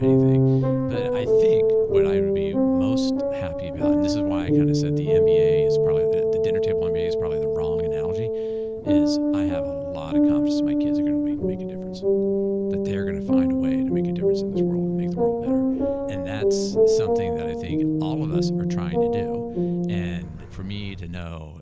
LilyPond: \new Staff \with { instrumentName = "tuba" } { \time 4/4 \tempo 4 = 95 c4 c'8 b8 a4 g4 | c'4 cis'4 d'4 d4 | a1~ | a2 d'4 cis'4 |
d'2 fis4 g4~ | g4 c'4 f8 g8 f4 | ais8 c'8 cis'4 g8 a8 ais4 | dis4 f4 ais4 f4 | }